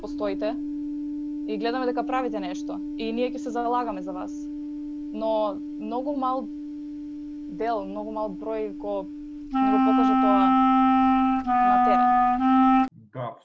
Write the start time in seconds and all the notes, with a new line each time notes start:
0.00 D4
9.52 C4
11.45 B3
12.38 C4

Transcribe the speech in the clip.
постоите и гледаме дека правите нешто и ние ќе се залагаме за вас. Но многу мал дел, многу мал број го не го покажа тоа на терен. Да,